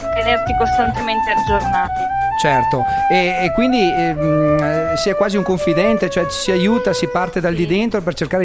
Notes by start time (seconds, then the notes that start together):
0.00 E5
0.45 F#5
0.93 A5
1.62 G5
1.86 F#5
2.08 G5
2.30 A5
2.77 G5
3.25 F#5
3.46 E5
3.68 F#5
4.15 D5
4.62 E5
5.06 D5
5.30 C#5
5.57 D5
6.00 C#5
6.44 B4